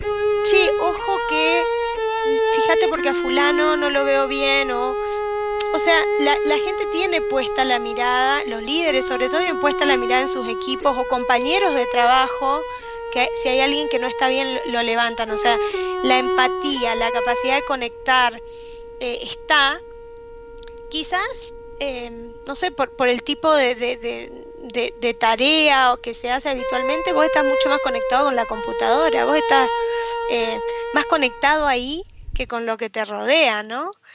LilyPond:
\new Staff \with { instrumentName = "violin" } { \time 4/4 \tempo 4 = 61 gis'4 ais'4 a'4 f'4 | gis'1~ | gis'4 fis'2 b'4~ | b'4 ais'2~ ais'8 gis'8 |
fis'4 b'4 ais'2~ | ais'1~ | ais'2. c''4~ | c''4 ais'2. | }